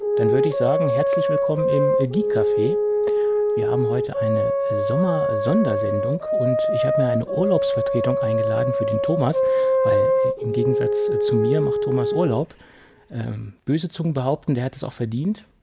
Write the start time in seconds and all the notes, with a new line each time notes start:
0.00 G#4
0.50 C#5
1.54 C5
2.10 G#4
4.11 C#5
6.20 D#5
7.26 C#5
9.32 C5
10.37 G#4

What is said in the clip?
dann würde ich sagen, herzlich willkommen im Geek Café. Wir haben heute eine Sommer-Sondersendung und ich habe mir eine Urlaubsvertretung eingeladen für den Thomas, weil im Gegensatz zu mir macht Thomas Urlaub. Ähm, böse Zungen behaupten, der hat es auch verdient.